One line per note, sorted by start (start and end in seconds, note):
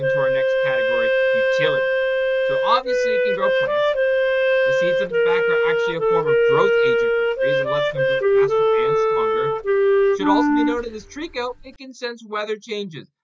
0.00 2.83 C5
2.84 3.39 B4
3.39 3.67 C5
3.67 3.94 D5
3.94 5.08 C5
5.10 5.95 A#4
5.97 6.23 A4
6.23 7.36 A#4
7.36 7.64 C5
7.64 7.92 D5
7.94 8.21 C5
8.21 8.48 G4
8.48 9.61 A4
9.63 10.18 G4
10.18 10.75 D4